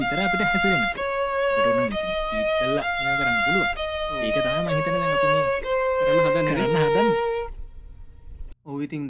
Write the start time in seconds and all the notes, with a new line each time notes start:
0.00 F5
0.96 C#5
1.91 D#5
2.81 F5
3.76 D#5
4.68 C#5
5.63 C5
6.55 A#4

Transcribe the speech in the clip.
විතර අපිට හැසිරෙන්න්න පුළුව අපිට ඔන්න ඉතින් චීට් කල්ලා මේ කරන්න පුළුව. ඒක තමයි මහිතන දැන් අපි මේ කරන්න හදන්න. කරන්න හදන්නේ. ඔවිතින්